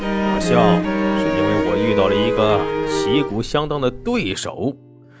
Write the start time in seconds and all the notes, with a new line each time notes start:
0.00 G3 D#4 A#4 D#5
0.41 F3 G#4
0.83 G3 A#4 C#5
1.24 D#3
1.65 G#3 B4
2.07 G#4
2.47 D#3 A#4
2.89 G4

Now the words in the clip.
我笑是因为我遇到了一个旗鼓相当的对手。